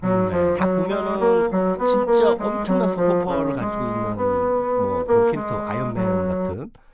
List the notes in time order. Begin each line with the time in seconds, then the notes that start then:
0.02 F#3
0.31 F3
0.58 F#3
0.89 G#3
1.19 A#3
1.51 F#3
1.77 B3
2.06 A#3
2.39 G#3
2.66 F#3
2.95 F3
3.27 C#3
3.59 G#3
4.16 B3
5.07 A#3
5.34 G#3
5.95 F#3